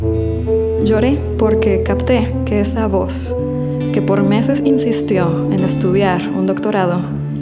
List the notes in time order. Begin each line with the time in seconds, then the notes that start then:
0.00 A2
0.45 A3
0.92 G#3
1.41 A3
1.85 B3
2.31 C4
3.25 B3
4.16 C4
4.61 A3
5.13 B3
5.58 C4